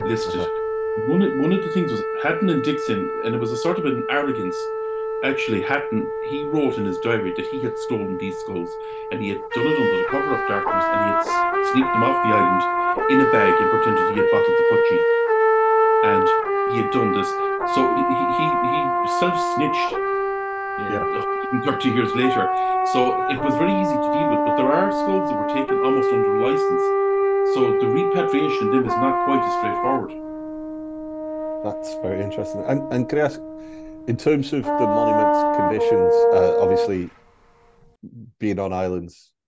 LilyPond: \new Staff \with { instrumentName = "trombone" } { \time 4/4 \tempo 4 = 52 a'1~ | a'1~ | a'16 ais'8 g'8 e'8 f'16 g'16 f'4 a'8.~ | a'16 ais'4 a'4 g'4 f'8.~ |
f'4~ f'16 g'2 fis'8.~ | fis'16 d'2 g'4.~ g'16~ | g'4 f'4 dis'2~ | dis'2 d'4 ais4 | }